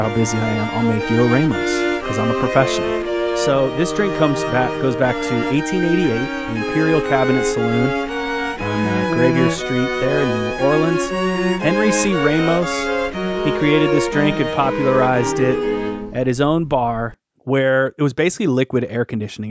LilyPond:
<<
  \new Staff \with { instrumentName = "violin" } { \time 4/4 \tempo 4 = 119 f''2 g''4 f''4 | dis''2 d''4 dis''4~ | dis''2 f''4 g''4~ | g''4 gis''4 fis''4 f''4 |
fis''4 gis''2 fis''4 | gis''2 ais''4 gis''4 | fis''4 f''4 dis''4 cis''4 | dis''4 b'4 ais'8 gis'4. | }
  \new Staff \with { instrumentName = "violin" } { \time 4/4 ais'1 | c''2 ais'2~ | ais'1~ | ais'4 gis'2. |
ais'4 b'4. cis''8 dis''4~ | dis''4 cis''2 c''4 | cis''8 dis''8 cis''8 c''8 ais'2~ | ais'4. gis'8 g'4 dis'4 | }
  \new Staff \with { instrumentName = "viola" } { \time 4/4 d'2 dis'4 f'4 | g'4 f'2 g'4~ | g'2 d'4 dis'4~ | dis'2. cis'4~ |
cis'4 dis'4 e'4 fis'4~ | fis'4 f'4 fis'8 f'8 dis'4 | ais'4 gis'4 fis'4 f'4 | dis'2 cis'8 b4. | }
  \new Staff \with { instrumentName = "cello" } { \time 4/4 ais,4 ais4 dis'4 d'4 | c'4 a4 ais4 dis4~ | dis2 ais4 dis'4 | cis'4 c'2 cis'4 |
ais4 gis8 fis8 e4 b4~ | b4 cis'4 fis4 gis4 | ais8 c'8 cis'4 fis8 gis8 ais4 | g8 dis8 gis4 dis4 gis,4 | }
>>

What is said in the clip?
how busy I am, I'll make you a Ramos because I'm a professional. So this drink comes back goes back to 1888, the Imperial Cabinet Saloon on uh, Gravier Street there in New Orleans. Henry C. Ramos he created this drink and popularized it at his own bar where it was basically liquid air conditioning.